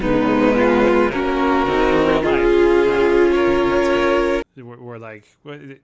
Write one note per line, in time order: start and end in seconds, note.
0.00 1.12 G#3
0.00 1.11 B3
0.00 0.56 D#4
0.00 1.10 B4
0.56 1.12 F4
1.10 1.67 A#3
1.10 1.68 C#4
1.10 2.22 F#4
1.10 2.22 A#4
1.67 2.22 C4
1.67 2.23 D#4
2.22 4.42 C#4
2.22 3.33 F4
2.22 4.42 F4
2.22 3.31 G#4
3.31 4.42 A#4
3.31 4.42 C#5